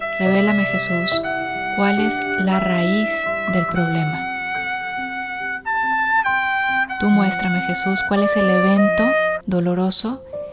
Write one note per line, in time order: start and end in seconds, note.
0.00 1.22 E5
1.23 2.48 F#5
2.50 3.74 E5
3.74 5.62 F#5
5.64 6.24 A5
6.24 6.86 G5
6.88 8.13 F#5
8.14 8.75 D5
8.75 9.38 D#5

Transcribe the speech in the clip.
revélame Jesús, cuál es la raíz del problema. Tú muéstrame, Jesús, cuál es el evento doloroso